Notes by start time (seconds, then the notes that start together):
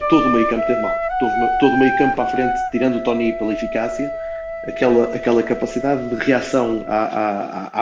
0.00 D5
0.55 E5
1.09 F#5
1.61 G5
2.18 F#5
2.69 E5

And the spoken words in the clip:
todo o meio campo teve mal. Todo, todo o meio campo para a frente, tirando o Tony pela eficácia, aquela, aquela capacidade de reação à, à,